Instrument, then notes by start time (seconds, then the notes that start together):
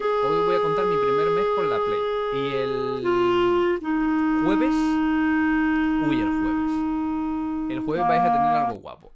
clarinet
0.00 G#4
3.02 F4
3.81 D#4
7.96 A#3